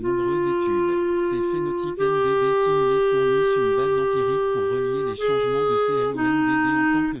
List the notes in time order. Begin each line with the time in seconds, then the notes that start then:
0.00 F4
1.97 G4
5.17 G#4
6.14 D#4